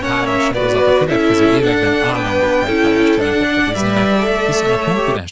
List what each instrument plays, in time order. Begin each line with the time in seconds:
0.00 cello A#3, viola C#4, violin C#5 F#5
0.26 violin E5
0.53 cello B3, viola F#4, violin B4 D5
1.07 cello C#4, viola E4, violin A4 E5
1.61 viola D4, cello D4, violin F#5
2.12 cello B3, violin B4 G5
2.66 cello C#4, viola E4, violin A4
3.19 cello D4, viola D4, violin F#5
3.47 violin D5
3.73 cello G3, viola B4, violin E5
4.17 viola A4
4.26 cello A3
4.65 violin C#5
4.95 viola G4